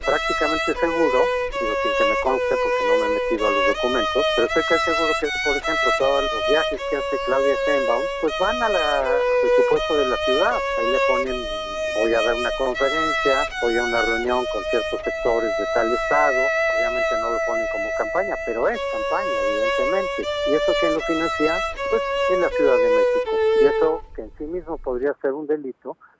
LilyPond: \new Staff \with { instrumentName = "violin" } { \time 4/4 \tempo 4 = 80 e''4 b'4 cis''4 b'4~ | b'8 cis''8 dis''4 e''4 fis''8 e''8 | dis''4 cis''2 dis''4 | b'4 dis''4 cis''4 dis''4~ |
dis''4 e''4 fis''4 dis''4 | e''1~ | e''4 cis''2 d''4 | e''4 cis''4 b'4 a'4 | }